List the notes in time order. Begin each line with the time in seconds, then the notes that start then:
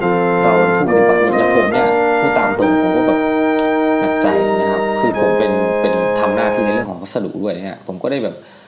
0.00 F3 C4 A4 F5
0.84 A#3 F4 D5
1.27 C4 D#5
1.71 D4 A#4 F5
2.59 D#4 G5
4.26 G3 A#5
5.13 G#3 C5 G#5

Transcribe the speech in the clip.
เราเป็นผู้ปฏิบัติเนี่ยอย่างผมเนี่ยผู้ตามตรงผมก็แบบหนักใจนะครับ คือผมเป็นเป็นทำหน้าที่ในเรื่องของพัสดุด้วยเนี่ยผมก็ได้แบบ